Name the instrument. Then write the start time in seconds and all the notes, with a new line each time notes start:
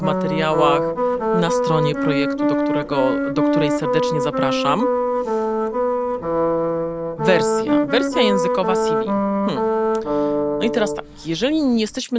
bassoon
0.00 F#3
0.49 E3
0.94 B3
1.19 A3
1.45 B3
1.91 C#4
2.37 D4
2.89 C#4
3.34 D4
3.81 B3
4.31 C4
4.76 B3
5.24 A3
5.71 B3
6.20 E3
7.17 A3
7.65 D4
7.87 C#4
8.11 B3
8.61 A3
9.05 G3
9.54 A3
10.03 D3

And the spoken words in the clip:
materiałach na stronie projektu, do, którego, do której serdecznie zapraszam. Wersja. Wersja językowa CV. Hmm. No i teraz tak, jeżeli jesteśmy